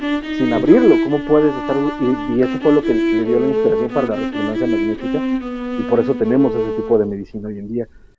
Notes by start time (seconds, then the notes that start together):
0.00 D4
0.22 D#4
0.66 E4
1.09 D4
2.40 C4
2.61 D4
2.83 E4
3.25 A3
3.89 B3
4.11 C4
4.32 D4
4.53 E4
4.99 C4
5.40 B3
6.23 A3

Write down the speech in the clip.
sin abrirlo, cómo puedes estar, y, eso fue lo que le dio la inspiración para la resonancia magnética y por eso tenemos ese tipo de medicina hoy en día.